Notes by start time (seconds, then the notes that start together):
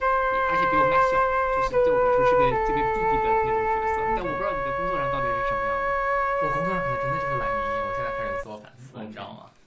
0.00 C5
1.72 B4
2.50 A4
4.23 C#5